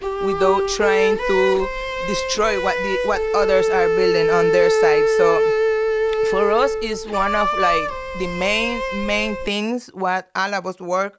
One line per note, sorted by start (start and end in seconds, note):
0.01 0.80 G4
0.80 1.18 A4
1.18 1.58 B4
1.59 2.38 C5
2.40 3.13 B4
3.13 7.08 A4
7.12 7.89 D5
7.89 9.47 C5